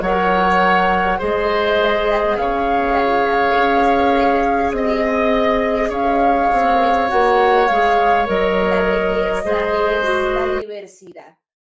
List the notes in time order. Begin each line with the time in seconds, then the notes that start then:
0.00 F#3 A#4 C#5 F#5
1.18 G#3 G#4 C5 D#5
2.36 C#3 C#5 F5
3.55 C#4
4.72 C4 D#5
5.89 C#4 C#5 F5
6.52 C4
7.08 A#3 F#4 F#5
7.68 G#3 G#4 F5
8.25 F#3 A#4 D#5
9.44 G#3 G#4 C5
10.02 F#4